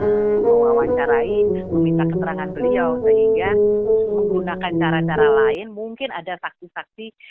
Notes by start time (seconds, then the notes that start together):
0.00 G#3
0.43 A#3
0.86 B3
1.05 A#3
1.27 G#3
1.47 F#3
1.71 E3
2.13 F#3
2.60 B3
3.01 A3
3.44 G#3
3.85 A3
4.06 G#3
4.27 F#3
4.70 E3
5.16 A3